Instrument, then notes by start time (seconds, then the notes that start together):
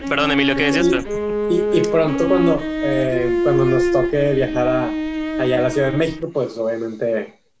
viola
0.00 C#4
1.05 G#3
2.06 C#4
2.57 D#4
3.09 F4
4.12 D#4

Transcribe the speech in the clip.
Perdón, Emilio, ¿qué decías? Y, y, pronto cuando, eh, cuando nos toque viajar a, allá a la Ciudad de México, pues obviamente